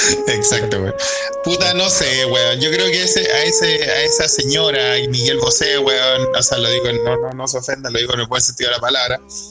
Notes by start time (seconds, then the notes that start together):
0.00 G#4
0.86 C#5
2.14 C5
2.57 A#4
3.01 A4
3.85 A#4
4.29 G#4
5.17 A#4
5.57 G#4
5.99 C5
6.45 C#5
6.65 C5
6.86 A#4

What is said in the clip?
Exacto, weón. Puta, no sé, weón. Yo creo que ese, a, ese, a esa señora, Miguel Bosé, weón, o sea, lo digo, no, no, no se ofenda, lo digo en el buen sentido de la palabra.